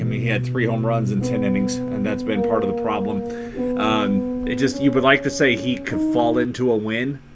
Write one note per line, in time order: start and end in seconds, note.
0.00 1.18 B2
1.20 2.34 B3
2.34 3.51 A#3
3.57 4.71 B3
4.71 5.88 C#4
5.90 6.45 D#4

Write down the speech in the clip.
I mean, he had three home runs in ten innings, and that's been part of the problem. Um, it just you would like to say he could fall into a win,